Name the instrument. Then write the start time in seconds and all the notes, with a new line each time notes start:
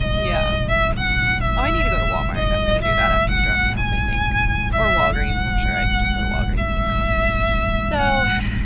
violin
0.00 D#5
0.68 E5
0.96 F#5
1.40 E5
2.34 D#5
2.81 E5
3.28 F#5
3.76 G#5
4.72 E5
5.13 F#5
6.56 E5
7.98 F#5